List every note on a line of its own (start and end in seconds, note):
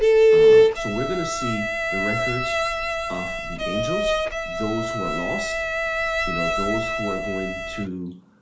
0.00 0.71 A4
0.75 3.58 E5
3.58 4.29 D#5
4.31 7.87 E5